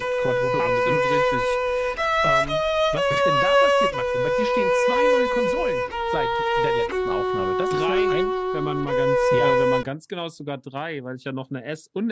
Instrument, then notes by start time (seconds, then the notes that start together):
violin
0.00 B4
1.97 E5
2.48 D#5
2.96 C#5
3.92 B4
5.91 A#4
6.90 F#4
8.86 B4